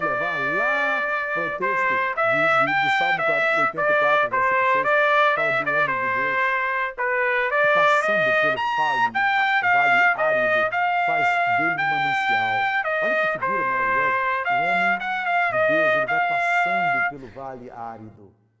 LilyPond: \new Staff \with { instrumentName = "trumpet" } { \time 4/4 \tempo 4 = 112 d''2. c''4 | e''4 g''4 e''4 d''4 | c''4 d''4 e''8 d''8 c''4~ | c''4 b'4 d''4 dis''4 |
ais''4 g''4 f''4 dis''4 | f''2 g''2 | dis''4 c''2 f''4 | fis''8 f''8 dis''4 f''2 | }